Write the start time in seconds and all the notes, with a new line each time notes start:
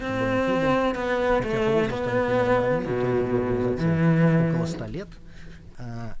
0.00 C4
0.94 B3
1.43 A3
1.89 B3
2.84 B2
3.77 E3